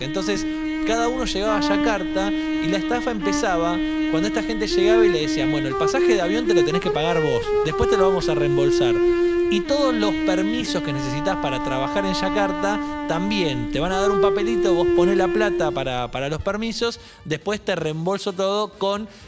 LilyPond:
\new Staff \with { instrumentName = "viola" } { \time 4/4 \tempo 4 = 121 dis'2. d'4 | dis'2~ dis'8 d'8 dis'4~ | dis'4. f'4 dis'4 g'8 | f'8 dis'8 f'8 g'16 gis'16 ais'4 gis'8 g'8~ |
g'8 f'2. dis'8~ | dis'4. d'2~ d'8~ | d'1 | g'4 f'2. | }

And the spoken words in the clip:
Entonces cada uno llegaba a Yakarta y la estafa empezaba cuando esta gente llegaba y le decían, bueno, el pasaje de avión te lo tenés que pagar vos, después te lo vamos a reembolsar. Y todos los permisos que necesitas para trabajar en Yakarta también te van a dar un papelito, vos ponés la plata para, para los permisos, después te reembolso todo con